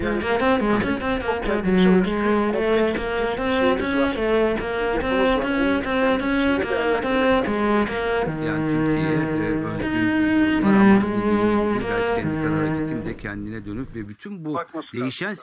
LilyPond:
\new Staff \with { instrumentName = "cello" } { \time 4/4 \tempo 4 = 147 gis8 ais8 c'8 gis8 cis'8 c'8 ais8 gis8 | fis4 gis4~ gis16 a4 ais8.~ | ais16 c'4 cis'4 a4 ais8.~ | ais16 c'4 cis'4 c'4 cis'8.~ |
cis'16 ais4 c'4 gis4 ais8.~ | ais16 dis2.~ dis8. | dis'2 g4 gis4~ | gis4 ais4 dis2 | }